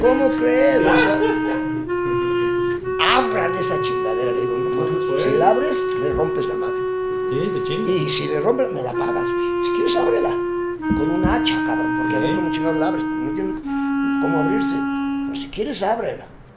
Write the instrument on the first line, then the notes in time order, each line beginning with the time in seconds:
clarinet
0.00 D#4
1.85 F4
2.80 F#4
8.91 F4
10.78 D#4
13.62 C#4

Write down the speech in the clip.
¿cómo crees? O sea, abran esa chingadera. Le digo, no mames, si la abres, me rompes la madre. Sí, se chinga. Y si le rompes, me la pagas, güey. Si quieres, ábrela con un hacha, cabrón, porque a ver cómo chingados la abres, porque no tiene cómo abrirse. Pues si quieres, ábrela,